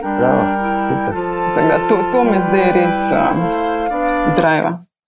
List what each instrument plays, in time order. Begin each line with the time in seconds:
0.00 bassoon G3, clarinet D4, oboe A#4, flute G5
0.59 clarinet E4
1.09 bassoon F3, clarinet F4, oboe A4, flute A5
2.22 bassoon G3, oboe B4, flute G5
2.79 clarinet E4
3.34 bassoon A3, oboe C5, flute F5
3.89 bassoon B3, clarinet D4, oboe D5